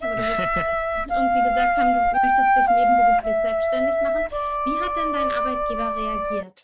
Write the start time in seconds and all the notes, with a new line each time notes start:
0.00 E5
1.09 F5
2.13 G5
2.67 F5
3.22 E5
4.31 D5